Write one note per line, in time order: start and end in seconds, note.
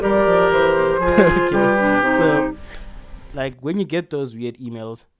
0.00 0.26 G3
0.00 1.01 G4
0.00 1.00 A#4
0.00 0.51 D5
0.26 0.50 F3
0.50 0.98 E3
0.50 1.53 C5
0.98 1.48 F3
0.98 1.78 F4
0.98 1.50 G#4
1.52 2.00 G3
1.52 2.53 G4
1.52 2.02 B4
1.78 2.02 D4
2.00 2.50 C3
2.00 2.52 D#4
2.00 2.53 C5